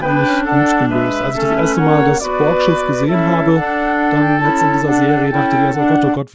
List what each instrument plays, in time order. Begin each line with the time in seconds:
0.00 bassoon B3, clarinet D4, oboe B4, flute G5
0.25 bassoon C#4
0.44 bassoon D4, oboe A4, flute F#5
0.89 bassoon G#3, oboe B4, flute E5
1.32 bassoon A3, clarinet C#4, oboe A4
1.56 oboe B4
1.76 bassoon A#3, oboe C#5, flute F#5
2.19 bassoon B3, clarinet F#4, oboe B4, flute D5
3.07 bassoon C#4, clarinet E4, oboe A4, flute E5
3.53 bassoon D4, clarinet D4, flute F#5
4.20 flute G5
4.39 bassoon C#4, clarinet E4, flute A5
4.85 bassoon D4, clarinet D4, flute F#5
5.30 bassoon C#4, clarinet E4, flute G5
5.73 clarinet D4, bassoon D4, flute F#5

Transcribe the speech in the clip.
eigentlich gut gelöst. Als ich das erste Mal das Borgschiff gesehen habe, dann jetzt in dieser Serie dachte ich erst, oh Gott, oh Gott,